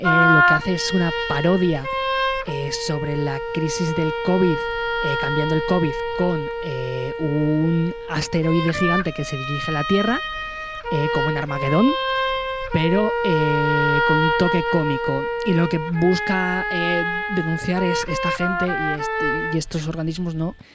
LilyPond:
\new Staff \with { instrumentName = "oboe" } { \time 4/4 \tempo 4 = 98 f'4 ais'2 c''4 | ais'1~ | ais'1~ | ais'4.~ ais'16 c''8 d''8 dis''4~ dis''16~ |
dis''4.~ dis''16 ais'4 c''4~ c''16~ | c''8. ais'2.~ ais'16~ | ais'2 gis'2~ | gis'4 ais'8 c''8 f'8 g'8 a'4 | }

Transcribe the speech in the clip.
Eh, lo que hace es una parodia sobre la crisis del COVID, cambiando el COVID con un asteroide gigante que se dirige a la Tierra, como en Armagedón, pero eh, con un toque cómico. Y lo que busca eh, denunciar es esta gente y, este, y, estos organismos ¿no?